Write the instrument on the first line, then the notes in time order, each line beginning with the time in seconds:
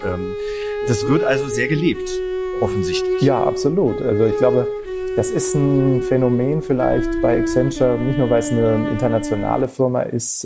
viola
0.00 G#4
1.93 F#4
3.87 G#4
4.84 F#4
6.77 E4
7.74 D4